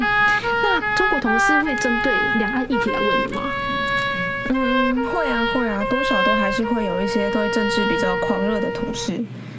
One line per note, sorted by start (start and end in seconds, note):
0.00 0.41 G#4
0.42 0.80 A#4
0.80 1.22 G#4
1.25 1.64 G4
1.64 2.67 G#4
2.71 2.86 A#4
2.86 3.27 C5
3.31 4.52 C#5
4.52 4.94 C5
4.96 5.78 A#4
5.79 6.62 C5
6.62 9.10 A#4